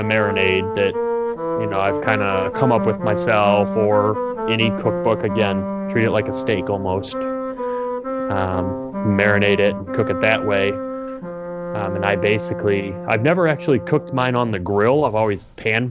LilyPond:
\new Staff \with { instrumentName = "bassoon" } { \time 4/4 \tempo 4 = 131 a2 ais4 e4 | d8 c'8 b8 a8 g8 f4 g8~ | g8 c'8 b8 a8 g8 f4 g8~ | g4. c2 c'8~ |
c'8 b4 c'4 c4 g8~ | g4. c'2~ c'8~ | c'8 f2.~ f8~ | f1 | }